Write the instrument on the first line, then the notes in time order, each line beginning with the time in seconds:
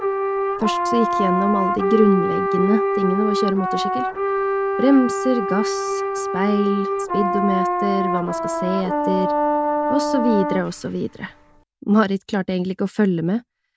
trombone
0.00 G4
0.63 F4
1.78 G4
3.55 F#4
4.14 G4
7.08 F4
8.26 E4
8.87 D4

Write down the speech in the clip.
Først så gikk gjennom alle de grunnleggende tingene ved å kjøre motorsykkel. Bremser, gass, speil, speedometer, hva man skal se etter, og så videre og så videre. Marit klarte egentlig ikke å følge med,